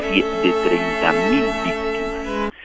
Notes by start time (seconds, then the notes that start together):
0.00 A3 C#4 A4 E5
2.24 G#3 B4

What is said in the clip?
de 30 mil víctimas